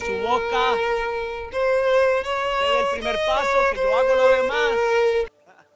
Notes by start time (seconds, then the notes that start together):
0.00 A#4
1.52 C5
2.24 C#5
3.01 D#5
3.36 C#5
3.75 C5
4.50 A#4